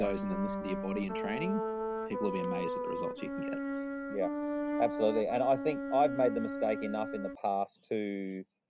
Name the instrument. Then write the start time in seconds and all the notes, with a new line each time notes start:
bassoon
0.01 G3
1.07 A3
2.10 B3
3.15 C#4
4.19 D4
5.26 C#4